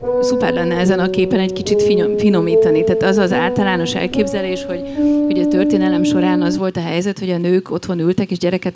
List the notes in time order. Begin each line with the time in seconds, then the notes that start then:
0.02 B3
0.81 F#3
1.65 G#3
2.47 A3
3.29 B3
4.13 C#4
4.95 D4